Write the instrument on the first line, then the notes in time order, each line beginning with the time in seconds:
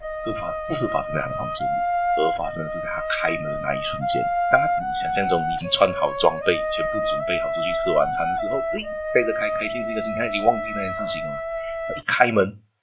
flute
0.00 D#5
1.58 F5
2.42 D#5
4.00 F5
4.80 F#5
5.62 C#5
6.41 D#5
7.19 E5
7.99 F#5
8.38 E5
8.81 D#5
9.61 E5